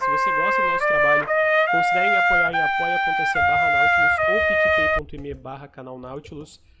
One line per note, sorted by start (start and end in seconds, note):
0.00 0.80 C5
0.80 1.22 D5
1.27 1.67 D#5
1.67 2.50 F5
2.52 3.34 G5
3.34 4.17 F5
4.17 4.99 D#5